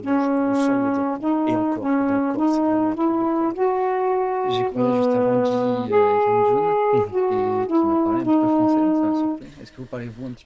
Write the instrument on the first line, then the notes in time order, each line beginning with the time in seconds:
saxophone
0.00 C#4
1.19 D#4
1.79 C#4
2.36 D#4
2.94 E4
3.53 F#4
4.71 B3
5.88 G#4
7.09 F#4
7.66 E4
8.22 D#4